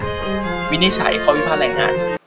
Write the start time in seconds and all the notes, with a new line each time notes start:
0.00 G#3 G#4 C5 D#5
0.23 G3
0.43 F3 F5
0.64 G#3
0.86 A3 F#4 D#5
1.09 F4
1.30 A#3 C#5
1.51 F#3 F#4 A#4
1.74 D#3 C5
1.94 F3 F4 A4
2.07 D#4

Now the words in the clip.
1 วินิจฉัยข้อพิพาทแรงงาน